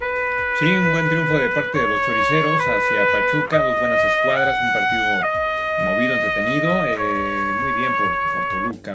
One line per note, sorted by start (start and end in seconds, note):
0.00 1.74 B4
1.74 2.59 C#5
2.59 3.46 B4
3.51 4.36 D#5
4.36 5.23 F#5
5.23 6.96 D#5
6.97 8.71 C#5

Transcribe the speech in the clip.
Sí, un buen triunfo de parte de los choriceros hacia Pachuca, dos buenas escuadras, un partido movido, entretenido, eh, muy bien por, Toluca,